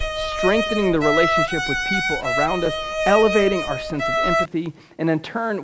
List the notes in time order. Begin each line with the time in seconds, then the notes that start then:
0.00 D#5
1.01 E5
1.47 F#5
2.24 E5
2.47 D#5
3.99 E5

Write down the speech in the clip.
strengthening the relationship with people around us, elevating our sense of empathy, and in turn,